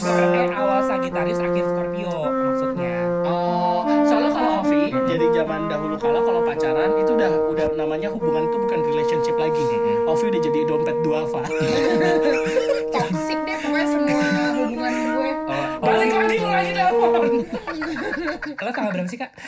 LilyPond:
\new Staff \with { instrumentName = "bassoon" } { \time 4/4 \tempo 4 = 110 f4 c'4 f2 | c'4 f2 d'4 | dis'8 d'8 c'8 ais8 gis4 ais4 | dis2. ais4~ |
ais1~ | ais4 dis2. | dis'4 d'2 dis'4~ | dis'4 a4 f4 ais4 | }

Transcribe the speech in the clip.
Skor- eh, awal Sagittarius, akhir Scorpio maksudnya. Oh, soalnya kalau Ovi, jadi zaman dahulu kala kalau pacaran itu udah udah namanya hubungan itu bukan relationship lagi. Ovi udah jadi dompet duafa. toxic deh pokoknya semua hubungan gue Oh, Balik lagi lo lagi telepon. Lo tanggal berapa sih kak?